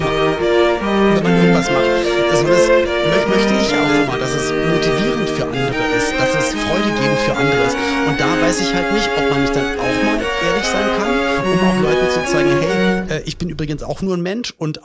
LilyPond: <<
  \new Staff \with { instrumentName = "violin" } { \time 4/4 \tempo 4 = 147 dis''4 d''4 dis''4 f''4~ | f''4 d''4 c''4 d''4 | dis''4 f''4 dis''2~ | dis''4. f''8 g''2 |
gis''2 f''4 fis''4~ | fis''4 f''2~ f''8 fis''8 | gis''4 fis''2 f''4 | ais''4 gis''2 fis''4 | }
  \new Staff \with { instrumentName = "violin" } { \time 4/4 ais'2. a'4 | c''4 ais'4 c''4 ais'4~ | ais'4. gis'8 g'2~ | g'4. gis'8 ais'4 c''4 |
dis''4 c''4 gis'4 ais'4 | gis'1~ | gis'4 cis''4 dis''4 cis''4~ | cis''4 dis''4 cis''2 | }
  \new Staff \with { instrumentName = "viola" } { \time 4/4 g'4 f'4 g'4 c'4 | f'1 | ais8 c'8 d'4 ais2~ | ais2 dis'2~ |
dis'2 cis'2 | dis'4 cis'2. | dis'4 ais'4 gis'2 | fis'2 f'4 ais'4 | }
  \new Staff \with { instrumentName = "cello" } { \time 4/4 dis4 ais4 g4 f4 | a4 ais4 a4 ais8 a8 | g4 d4 dis2~ | dis2 dis'8 d'8 c'8 ais8 |
gis2 cis'8 b8 ais4 | c'4 cis'2. | c'4 ais4 c'4 cis'4 | fis4 b4 cis'4 fis4 | }
>>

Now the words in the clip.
macht, wenn man irgendwas macht, soll es, möch, möchte ich ja auch immer, dass es motivierend für andere ist, dass es freudegebend für andere ist. Und da weiß ich halt nicht, ob man nicht dann auch mal ehrlich sein kann, um auch Leuten zu zeigen, hey, äh, ich bin übrigens auch nur ein Mensch und